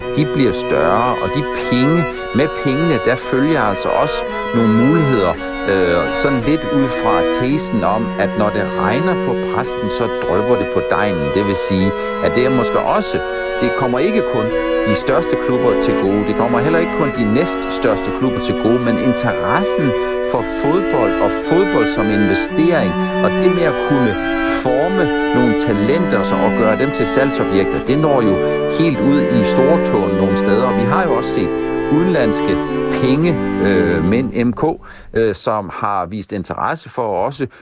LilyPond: <<
  \new Staff \with { instrumentName = "violin" } { \time 4/4 \tempo 4 = 56 dis''4. e''8 fis''4 dis''4 | e''4 fis''4 dis''4 cis''4~ | cis''4 dis''2 e''4 | fis''4 dis''8 cis''8 b'4 e''4~ |
e''4 d''2 e''4 | fis''8 g''8 a''4 g''4 fis''4 | e''2 d''4 c''4 | b'4 a'2 g'4 | }
  \new Staff \with { instrumentName = "violin" } { \time 4/4 b'2 cis''4 b'4~ | b'4 cis''4 b'4 ais'4~ | ais'4 b'2. | cis''4 b'4 fis'4 gis'4 |
fis'2 b'4 a'4~ | a'4 d''4. e''8 a'4 | b'4 a'8 g'8 fis'4 a'4 | g'2 fis'4 d'4 | }
  \new Staff \with { instrumentName = "viola" } { \time 4/4 fis'1 | gis'4 cis'4 dis'8 e'8 fis'4~ | fis'2. gis'4 | fis'4. e'8 dis'8 cis'8 b4 |
cis'4 b4 fis'4 e'4 | d'8 e'8 fis'4. e'8 d'4~ | d'8 cis'16 b16 cis'4 a4 d'4~ | d'4 e'4 d'8 c'8 b4 | }
  \new Staff \with { instrumentName = "cello" } { \time 4/4 b,4 b4 ais4 b8 ais8 | gis4 ais4 b4 fis4~ | fis4 b4 ais4 gis4 | ais4 b4. a8 gis4 |
ais4 b2 cis'4 | d'4 fis4 b8 cis'8 d'4 | g4 a4 d4 fis4 | g4 c4 d4 g,4 | }
>>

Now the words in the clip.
de bliver større, og de penge, med pengene, der følger altså også nogle muligheder, øh, sådan lidt ud fra tesen om, at når det regner på præsten, så drøber det på dejen. Det vil sige, at det er måske også det kommer ikke kun de største klubber til gode, det kommer heller ikke kun de næststørste klubber til gode, men interessen for fodbold og fodbold som investering, og det med at kunne forme nogle talenter og gøre dem til salgsobjekter, det når jo helt ud i stortåen nogle steder, og vi har jo også set udenlandske penge, øh, mænd MK, øh, som har vist interesse for og også